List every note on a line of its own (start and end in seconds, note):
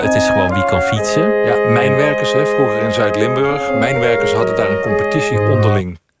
0.00 0.48 C4
0.00 0.47 D#4
0.00 0.49 D#5
0.00 0.50 G#5
0.48 0.95 C#4
0.48 0.72 F4
0.48 0.96 C#5
0.48 0.95 F5
0.73 0.96 F#4
0.95 3.44 G#3
0.95 3.92 G#4
0.95 3.46 C5
0.95 3.42 D#5
3.42 5.32 C#5
3.42 4.37 F5
3.48 3.67 C#4
3.67 3.91 C4
3.93 4.16 A#3
3.93 4.86 A#4
4.16 4.39 G#3
4.39 4.86 F#3
4.39 5.81 D#5
4.86 5.31 G#3
4.86 5.57 G#4
5.31 5.79 G#2
5.31 5.79 C5
5.57 5.81 F#4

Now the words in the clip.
Het is gewoon wie kan fietsen. Ja, mijnwerkers, hè, vroeger in Zuid-Limburg. Mijnwerkers hadden daar een competitie onderling.